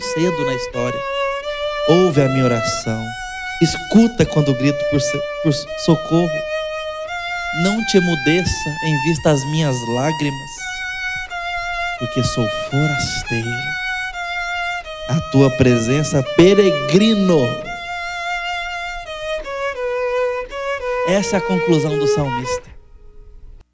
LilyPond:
\new Staff \with { instrumentName = "violin" } { \time 4/4 \tempo 4 = 85 b'4 cis''4 d''4 e''4 | fis''2 d''2 | dis''2 f''4 g''4 | a''4 ais''2 fis''4 |
f''4 dis''4 f''8 fis''16 gis''16 fis''4 | f''4 dis''2 d''4 | dis''4 f''2 dis''8 cis''8 | b'4 cis''8 b'8 ais'4 gis'8 ais'16 b'16 | }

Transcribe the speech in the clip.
cedo na história: Ouve a minha oração, escuta quando grito por, por socorro. Não te emudeça em vista das minhas lágrimas porque sou forasteiro. A tua presença peregrino. Essa é a conclusão do salmista.